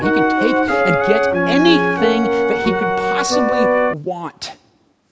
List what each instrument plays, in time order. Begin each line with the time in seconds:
0.00 tuba D#4, trombone F#4, horn A#4, trumpet F#5
0.37 horn C5
0.67 tuba C#4, trombone G#4, horn C#5, trumpet F5
1.00 trumpet F#5
1.32 tuba F3, trombone C#4, trumpet G#5
1.64 horn G#4
1.96 tuba A#3, horn A#4, trumpet F#5
2.64 tuba F#3, trombone F#4
3.28 tuba B3, horn B4, trumpet D5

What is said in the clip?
He can take and get anything that he could possibly want.